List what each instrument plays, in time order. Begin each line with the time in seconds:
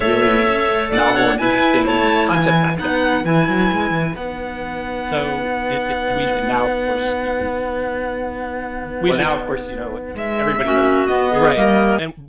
0.00 cello A3, clarinet A4 C#5, violin E5
0.22 cello B3
0.48 cello C#4
0.69 cello A3
0.91 cello D4, clarinet D5, violin F#5
1.14 clarinet C#5
1.37 clarinet E4 B4, cello E4, violin G#5
1.85 cello A3, clarinet C#5, violin A5
2.29 cello E3, clarinet B4, violin G#5
2.78 cello B3, clarinet D#4, violin F#5
3.24 cello E3, clarinet E4, violin G#5
3.48 cello F#3
3.72 cello G#3
3.91 cello E3
4.15 cello B3, clarinet D#4, violin F#5
10.14 cello G#3, violin E5
10.62 cello A#3, clarinet C#4 F#4
11.06 clarinet B3, cello B3, violin D#5
11.31 clarinet G#4
11.54 cello G3, clarinet A#3 A#4